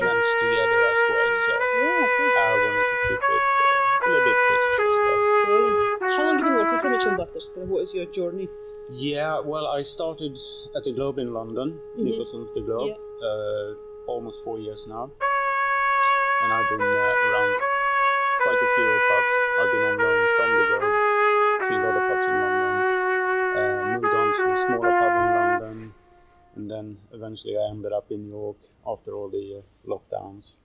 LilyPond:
\new Staff \with { instrumentName = "trumpet" } { \time 4/4 \tempo 4 = 75 ais'2 b'2 | cis''4 b'4 gis'4. fis'8 | e'8 fis'8 gis'2.~ | gis'1~ |
gis'2. cis''4~ | cis''4 b'4 cis''4 b'4~ | b'4 ais'4 gis'4 fis'4~ | fis'2 gis'8 fis'8 f'4 | }